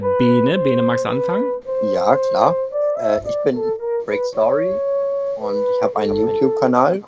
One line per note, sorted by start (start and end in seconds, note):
0.01 0.53 B4
0.53 1.06 C5
1.06 1.60 B4
1.65 2.71 C5
2.71 2.95 D5
2.95 3.22 E5
3.24 3.51 D5
3.53 3.79 A4
3.79 4.06 A#4
4.07 4.32 B4
4.32 5.40 C#5
5.40 5.93 B4
5.93 6.74 A4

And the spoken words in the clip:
Bene. Bene, magst du anfangen? Ja, klar. Äh, ich bin Break Story und ich habe einen YouTube-Kanal